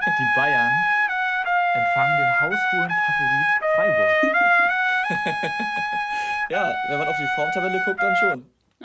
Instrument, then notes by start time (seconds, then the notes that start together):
trumpet
0.00 G#5
1.08 F#5
1.45 F5
2.50 F#5
2.88 G#5
3.61 D#5
4.33 F5
4.69 F#5
5.03 G#5
6.52 F#5
7.97 F5